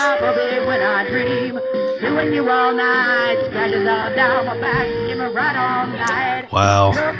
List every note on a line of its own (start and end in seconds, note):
0.00 0.48 D5
0.48 0.99 C5
0.99 1.50 B4
1.50 2.01 C5
2.02 3.03 A#4
3.03 3.52 C5
3.52 4.02 G4
4.04 4.51 C5
4.51 5.51 A#4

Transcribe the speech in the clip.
Doing you all night, scratches all down my back, give me right all night. Wow.